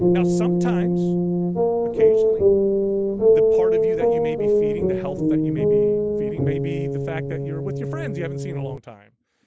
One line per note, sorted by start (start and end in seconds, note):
0.00 1.55 F3
1.55 1.95 A#3
1.97 2.37 A3
2.39 3.19 G3
3.19 3.99 A3
4.00 4.37 A#3
4.37 4.77 G#3
4.80 5.17 F#3
5.17 5.57 D#3
5.57 6.37 G#3
6.37 8.77 C#3